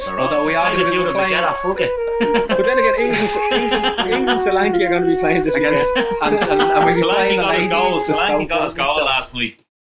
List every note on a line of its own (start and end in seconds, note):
0.00 1.74 C#5
1.74 1.97 B4
1.97 2.46 A#4
2.50 2.97 C5
2.97 3.96 G#4
3.98 4.72 F#4
4.72 4.94 F4
4.94 5.43 F#4
5.46 5.96 B4
5.96 6.21 A#4
6.21 6.46 G#4
6.47 6.94 G4
6.94 7.44 A#4
7.46 8.45 G#4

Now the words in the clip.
They're Although we are gonna be two of them playing- together, fuck it. But then again, England, England, England, and Sri Lanka are going to be playing this against weekend. and, and, and we'll be Solanke playing the got his goal. the Solanke got his goal last night.